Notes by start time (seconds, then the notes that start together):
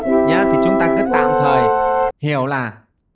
0.00 C4 E4 G4 E5
1.05 B3 A4 C5 F#5
1.58 A3